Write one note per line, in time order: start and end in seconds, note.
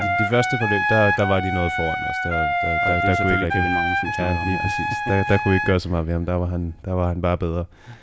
0.00 0.29 F5
0.31 0.60 F#5
0.60 1.18 G#5
1.18 2.31 F#5
2.31 3.46 F5
3.49 4.04 G5
4.04 5.77 G#5